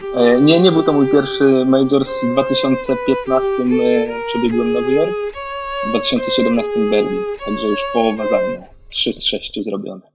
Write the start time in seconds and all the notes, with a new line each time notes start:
0.00 G4
2.05 C5
2.85 B4
3.25 G4
3.69 A4
4.08 A#4
4.50 G#4
5.33 C#5
6.16 C5
6.55 G#4
7.38 C#5
8.17 C5